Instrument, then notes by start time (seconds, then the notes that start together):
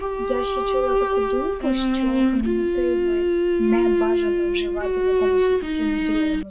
viola
0.00 G4
1.60 C4
2.45 F4
4.81 F#4
5.61 D#4